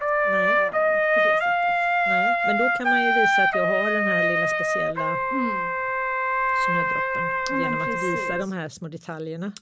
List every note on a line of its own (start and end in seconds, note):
0.00 0.71 D5
0.73 1.40 D#5
1.40 2.81 F5
2.83 3.52 G5
3.52 4.93 D#5
4.96 8.47 C5